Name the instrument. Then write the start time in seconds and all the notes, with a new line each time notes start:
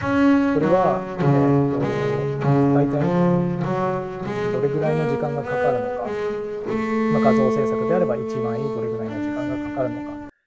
double bass
0.01 C#4
0.61 F#3
1.21 C#3
1.82 G#3
2.42 C#3
3.01 F3
3.64 F#3
4.25 G#3
4.84 A#3
5.44 B3
6.05 G#3
6.69 A3
9.09 D4